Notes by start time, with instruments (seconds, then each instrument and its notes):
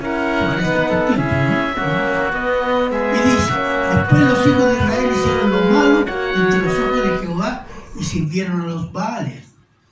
0.00 cello C#4, horn E4, oboe A#4 F#5
0.57 cello B3, horn D#4, oboe B4
0.89 oboe A4
1.14 cello C#4, horn E4, oboe G#4 E5
1.74 cello A#3, horn C#4, oboe F#4
2.32 cello B3, horn B3, oboe D#5
2.90 cello G#3, oboe G#4 E5
3.48 cello A#3, horn C#4, oboe F#4
4.05 cello B3, horn B3, oboe D#5
4.62 oboe B4
4.92 horn F#4, oboe B4 D#5
5.19 cello A#3
5.49 cello G#3, horn G#4, oboe F5
6.06 cello A#3, horn F#4, oboe C#5 F#5
6.34 cello F#3
6.65 cello B3, oboe D#5
6.93 oboe B4